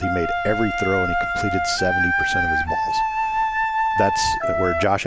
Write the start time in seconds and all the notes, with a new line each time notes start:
0.00 F5
1.76 G5
2.66 A5
4.40 E5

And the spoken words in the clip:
he made every throw and he completed 70% of his balls. That's where Josh